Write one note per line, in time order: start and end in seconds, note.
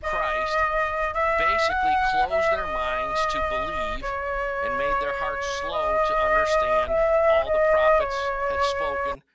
0.02 1.14 D#5
1.14 1.69 E5
1.69 2.26 F#5
2.30 2.56 E5
2.56 3.98 D#5
4.01 5.71 C#5
5.71 6.85 D#5
6.87 7.44 E5
7.45 8.00 D#5
8.00 9.14 C#5